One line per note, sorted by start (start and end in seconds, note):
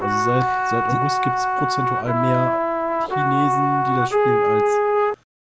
0.00 2.05 F#4
2.06 3.09 E4
3.09 4.11 F#4
4.11 5.13 G#4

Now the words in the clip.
Also seit, seit August gibt es prozentual mehr Chinesen, die das spielen, als